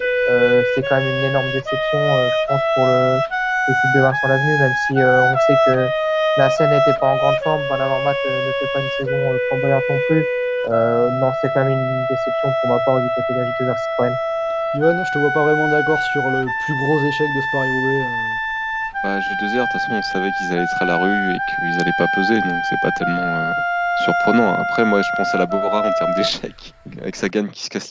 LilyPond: \new Staff \with { instrumentName = "clarinet" } { \time 4/4 \tempo 4 = 73 b'4 cis''4 dis''4 e''4 | fis''4 gis''4 fis''8 e''8 dis''4 | e''8 dis''8 cis''2 b'4~ | b'4 e''2.~ |
e''2 fis''2 | a''2. g''4~ | g''4 fis''4 g''2 | f''2. e''4 | }